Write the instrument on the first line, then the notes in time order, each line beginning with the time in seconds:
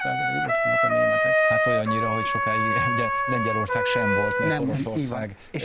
trumpet
0.00 F#5
0.47 E5
0.89 D#5
1.86 C#5
3.68 B4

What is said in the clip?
pedig ott vannak a németek. Hát olyannyira, hogy sokáig ugye Lengyelország sem volt, mert nem, Oroszország és,